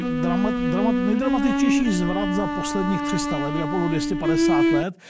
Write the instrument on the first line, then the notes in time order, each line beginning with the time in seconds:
viola
0.00 B3
1.21 C#4
1.84 D4
4.24 E4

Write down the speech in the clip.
dramat, dramat, nejdramatičtější zvrat za posledních 300 let, Japonu 250 let.